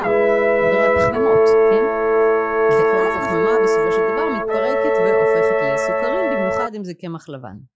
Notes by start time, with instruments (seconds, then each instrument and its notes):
0.00 tuba G#3, trombone E4, horn B4, trumpet E5
1.13 tuba A3, horn A4, trumpet C#5
4.47 trombone A4, horn C#5, trumpet E5